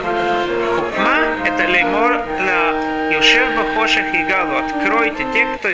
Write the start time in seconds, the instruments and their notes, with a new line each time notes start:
0.00 bassoon A3, clarinet F4, oboe C5, flute F5
0.46 bassoon A#3, flute C#5
0.68 oboe A#4
0.80 oboe G#4
0.89 bassoon C4, clarinet D#4, oboe G4, flute D#5
1.14 bassoon A#3
1.36 bassoon G#3, oboe C5, flute F5
1.77 bassoon A#3, clarinet D4, oboe A#4
2.24 bassoon D#3, clarinet D#4, flute G5
4.24 bassoon D#4
4.70 bassoon D4
5.13 bassoon C4, oboe C5, flute A5